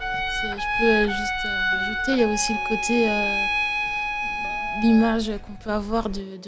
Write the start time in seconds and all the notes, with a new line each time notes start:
0.00 F#5
0.57 G#5
1.08 F#5
2.17 G#5